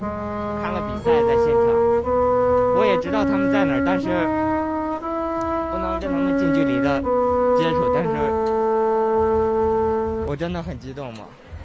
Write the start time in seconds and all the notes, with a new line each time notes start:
0.00 G#3
1.04 A#3
2.02 B3
3.03 C#4
4.02 D#4
5.01 E4
6.03 C#4
7.02 B3
8.02 A3